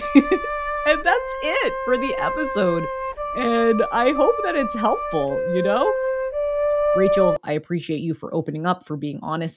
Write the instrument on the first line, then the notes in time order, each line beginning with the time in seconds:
flute
0.00 D5
1.04 C5
3.16 D5
5.28 C5
6.31 D5